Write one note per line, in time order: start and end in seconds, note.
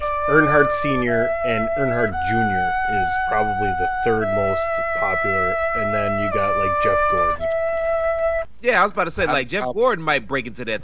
0.00 1.05 D5
1.06 2.11 E5
2.11 4.20 F#5
4.20 6.30 E5
6.31 7.36 D5
7.39 8.44 E5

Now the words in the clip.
Earnhardt Sr., and Earnhardt Jr. is probably the third most popular. And then you got like Jeff Gordon. yeah, I was about to say I- like Jeff I- Gordon might break into that